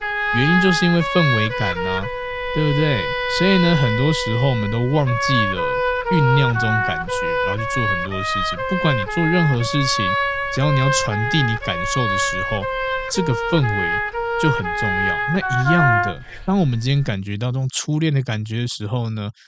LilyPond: \new Staff \with { instrumentName = "oboe" } { \time 4/4 \tempo 4 = 119 gis'2 cis''4 b'8 ais'8 | b'1~ | b'2 cis''4 b'4 | ais'4 fis'4 b'4 cis''4 |
dis''4 c''4 gis'4 cis''4~ | cis''4 c''4 gis'4 cis''4~ | cis''4 c''4 ais'4 gis'4 | ais'4 gis'4. fis'8 f'4 | }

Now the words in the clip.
原因就是因为氛围感呢，对不对？所以呢，很多时候我们都忘记了酝酿这种感觉，然后去做很多的事情。不管你做任何事情，只要你要传递你感受的时候，这个氛围就很重要。那一样的，当我们今天感觉到这种初恋的感觉的时候呢，